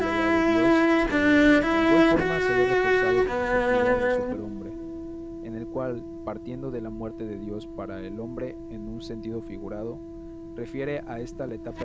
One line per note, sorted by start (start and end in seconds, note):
0.00 1.07 E4
1.11 1.62 D4
1.62 2.15 E4
2.19 3.26 F#4
3.27 4.32 B3
4.32 11.82 E4